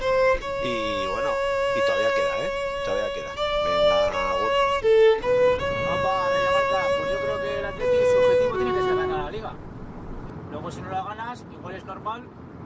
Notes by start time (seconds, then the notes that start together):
0.00 C5
0.41 C#5
3.36 D5
4.12 C#5
4.81 A4
5.22 B4
5.58 C#5
7.79 B4
8.53 F#4